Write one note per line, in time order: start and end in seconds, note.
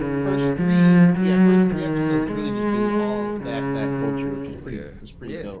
0.00 0.57 C#3
0.58 1.14 F3
1.15 1.71 F#3
1.72 2.27 D#3
2.27 3.40 G#3
3.40 4.53 C#3